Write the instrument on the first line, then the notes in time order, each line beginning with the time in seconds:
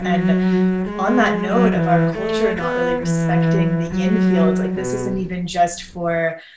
cello
0.00 F#3
0.85 G#3
1.50 F#3
1.75 E3
2.14 A3
2.59 B3
3.03 E3
3.91 F#3
4.76 B2